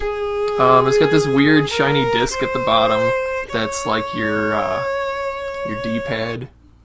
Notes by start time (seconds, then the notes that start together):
0.00 G#4
1.69 A#4
2.30 C5
3.48 C#5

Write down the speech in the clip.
Um, it's got this weird shiny disc at the bottom that's like your uh, your D-pad